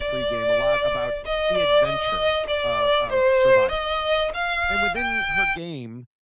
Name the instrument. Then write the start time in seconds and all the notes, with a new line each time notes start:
violin
0.00 D5
1.25 D#5
1.55 D5
1.84 D#5
2.47 D5
3.09 C5
3.68 D#5
4.34 F5
4.95 G5